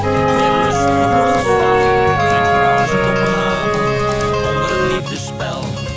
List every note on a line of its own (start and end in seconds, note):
0.00 0.73 C4
0.00 1.43 G#4
0.00 0.73 D#5
0.00 0.71 G#5
0.71 1.09 C#4
0.71 4.30 C#5
0.71 1.42 F5
1.10 1.43 C4
1.43 2.14 A#3
1.43 2.14 F#4
1.43 2.17 F#5
2.15 2.86 G#3
2.15 2.86 G#4
2.15 2.86 F5
2.86 3.60 F#3
2.86 3.58 A#4
2.86 5.00 D#5
3.60 5.00 G#3
3.60 4.67 G#4
4.31 5.00 C5
4.67 5.00 F#4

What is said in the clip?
weer lustgevoelens van. Mijn vrouw zit op een avond onder het liefdespel.